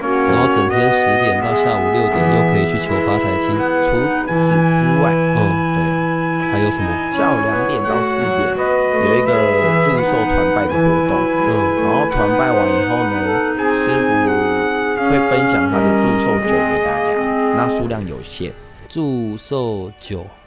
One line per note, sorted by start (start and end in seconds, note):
0.00 0.70 A#3
0.00 0.70 C#4
0.00 1.43 F#4
0.00 0.69 C#5
0.69 1.41 B3
0.69 2.84 B3
0.69 1.41 D#5
1.41 2.12 G#3
1.41 2.86 G#4
1.41 3.56 E5
2.15 2.84 E3
2.84 3.56 G#3
2.84 3.91 E4
2.84 7.14 B4
3.57 4.29 B3
3.57 4.26 F#5
3.91 4.27 D#4
4.26 6.40 E3
4.26 7.86 E4
4.26 7.83 G#5
6.40 6.76 E4
6.77 7.12 D#4
7.12 7.47 C#4
7.12 8.55 C#5
7.50 7.86 B3
7.83 8.21 A3
7.83 9.28 F#4
7.83 8.54 F#5
8.22 8.57 F#3
8.55 8.92 B3
8.55 12.48 B4
8.55 9.26 D#5
8.92 9.28 A3
9.26 9.62 G#3
9.26 9.99 G#4
9.26 9.97 E5
9.62 9.98 E3
9.97 10.71 B3
9.97 10.70 D#4
9.97 10.68 F#5
10.69 11.07 E3
10.69 12.12 E4
10.69 12.10 G#5
11.07 11.42 F#3
11.42 11.76 G#3
11.76 12.12 A3
12.10 13.56 B3
12.10 14.97 D#4
12.10 13.53 F#5
12.50 12.85 C5
12.85 13.21 B4
13.21 13.56 A4
13.56 14.97 C4
13.56 15.70 G#4
13.56 14.27 G#5
14.27 14.96 F#5
14.96 15.69 C#4
14.96 16.41 C#4
14.96 15.68 F5
15.70 16.41 G3
15.70 16.41 A#4
15.70 17.87 D#5
16.43 17.86 G#3
16.43 16.79 C4
16.43 17.86 G#4
16.80 17.14 A#3
17.14 17.86 C4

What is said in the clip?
对。然后整天十点到下午六点又可以去求发财金。除此之外，嗯，对，还有什么？下午两点到四点有一个祝寿团拜的活动，嗯，然后团拜完以后呢，师傅会分享他的祝寿酒给大家，那数量有限。祝寿酒